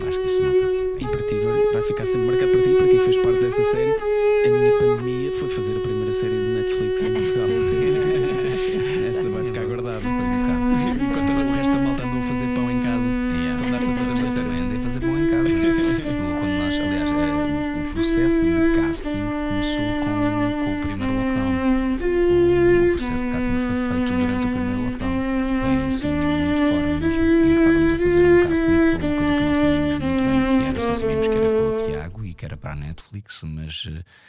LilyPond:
\new Staff \with { instrumentName = "viola" } { \time 4/4 \tempo 4 = 60 fis'4 gis'4 fis'4. gis'16 a'16 | gis'4 fis'2.~ | fis'2 b4 cis'4 | b2. e'4 |
d'2 e'4 d'4~ | d'4 c'4 f'4 b4~ | b4 c'4 d'4 e'4 | f'8 e'8 d'4 c'8. ais16 a4 | }